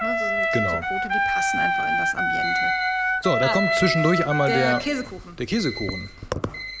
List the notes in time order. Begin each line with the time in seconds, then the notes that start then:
0.00 E5
0.81 F#5
1.09 G5
2.16 F#5
3.23 E5
4.29 F#5